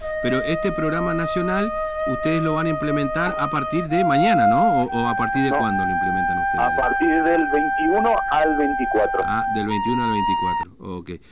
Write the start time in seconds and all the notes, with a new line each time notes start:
0.00 D#5
3.88 F5
4.86 G5
9.68 A#5